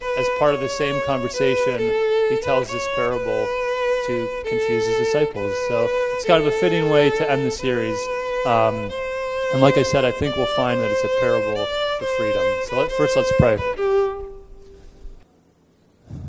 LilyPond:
\new Staff \with { instrumentName = "violin" } { \time 4/4 \tempo 4 = 135 b'4 cis''2 b'4 | a'4. b'8 cis''4 b'4~ | b'2 a'2 | b'2 a'2~ |
a'4 b'2. | c''2. d''4 | c''2 d''4 c''4~ | c''8 b'8 c''4. b'8 g'4 | }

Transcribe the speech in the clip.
as part of the same conversation, he tells this parable to confuse his disciples. So it's kind of a fitting way to end the series. Um, and like I said, I think we'll find that it's a parable of freedom. So let, first, let's pray.